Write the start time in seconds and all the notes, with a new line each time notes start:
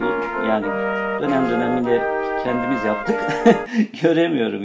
0.00 A#3 C#4 F4 A#4
0.31 A3 C4
0.60 G3 A#3 A#4 D#5
1.20 F3 C4 G#4 F5
1.51 D4
1.81 D#3 D#4 G4 G5
2.45 G#3 C5 F5
3.04 A#3 D4 A#4
3.39 G#4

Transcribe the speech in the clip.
yani dönem dönem yine kendimiz yaptık. Göremiyorum.